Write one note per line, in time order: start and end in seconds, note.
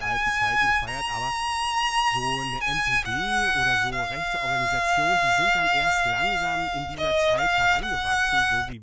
0.00 0.87 G#5
0.87 2.60 A#5
2.60 3.04 G#5
3.05 3.92 F#5
3.92 6.96 F5
6.98 7.38 D#5
7.38 7.81 F5
7.82 8.69 F#5